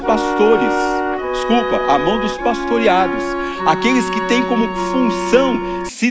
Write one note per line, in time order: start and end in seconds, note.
0.00 1.20 D4
0.00 2.37 F#4
0.00 1.16 A#4
0.00 1.18 F#5
1.16 2.38 B3
1.16 2.34 D#5
1.16 3.55 G#5
2.37 3.57 C#4
2.37 3.55 F4
2.37 5.89 C#5
3.56 5.89 F#3
3.56 4.73 F#4
3.56 5.89 A#5
4.73 5.89 F4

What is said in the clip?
pastores. Desculpa, a mão dos pastoreados, aqueles que têm como função se